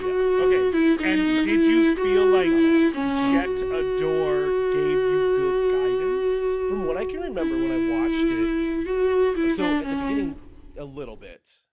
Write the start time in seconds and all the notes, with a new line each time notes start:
0.00 F#4
0.72 E4
0.99 D#4
1.47 E4
1.96 F#4
2.43 E4
2.94 C#4
3.42 F#4
7.39 E4
8.85 F#4
9.35 E4
9.58 D4
9.83 C#4